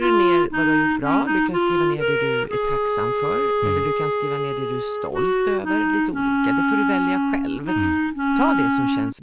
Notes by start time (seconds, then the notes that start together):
0.00 F4
0.50 D#4
1.00 C#4
1.24 D#4
1.50 F4
1.97 A#4
2.49 G#4
5.12 F#4
5.61 D#4
6.11 C#4
7.63 D#4
8.14 C#4